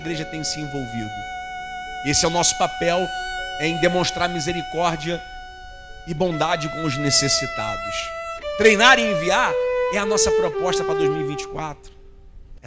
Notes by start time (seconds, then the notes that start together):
0.00 F#5
6.30 E5
8.42 D5
9.45 B4
10.02 A4
10.53 G4